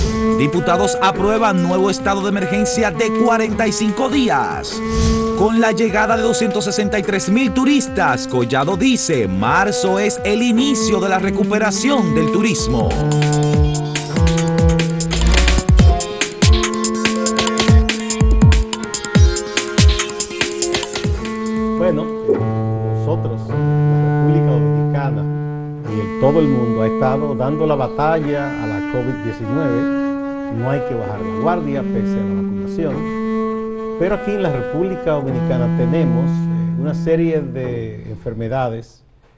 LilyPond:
\new Staff \with { instrumentName = "double bass" } { \time 4/4 \tempo 4 = 51 a8 b8 c'4 b8 a8 gis4 | a4 b4 c'2 | b4 a8 g8 a4 d4 | e4 fis8 gis8 a2 |
gis2 a4 a,4 | d2 a2 | d'4 cis'4 b8 a8 g4 | a4 b4 e2 | }